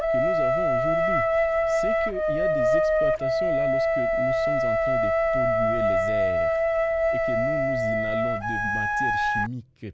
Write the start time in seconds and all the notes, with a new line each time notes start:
0.00 E5
2.11 D#5
3.19 E5
8.40 G#5